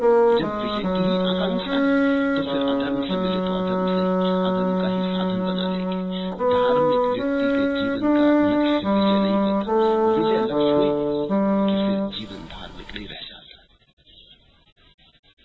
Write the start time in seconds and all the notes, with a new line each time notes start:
0.00 A#3
0.40 G#3
0.82 F#3
1.64 C#4
2.44 C#3
3.08 F#3
6.37 B3
7.16 C#4
8.00 D4
8.83 G3
9.65 A3
10.49 D3
11.28 G3